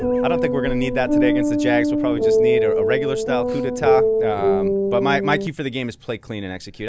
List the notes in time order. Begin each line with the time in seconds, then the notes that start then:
0.00 B3
1.07 D4
2.19 A3
3.27 B3
3.82 A3
4.39 G3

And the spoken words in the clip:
I don't think we're going to need that today against the Jags. We'll probably just need a, a regular style coup d'etat. Um, but my, my key for the game is play clean and execute.